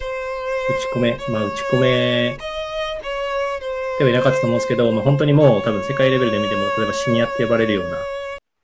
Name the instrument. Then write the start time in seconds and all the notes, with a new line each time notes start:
violin
0.00 C5
1.18 C#5
2.39 D#5
3.03 C#5
3.60 C5
5.40 C#5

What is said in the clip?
打ち込め、まあ打ち込めではいなかったと思うんですけど、まあ、本当にもう多分世界レベルで見ても、例えばシニアって呼ばれるような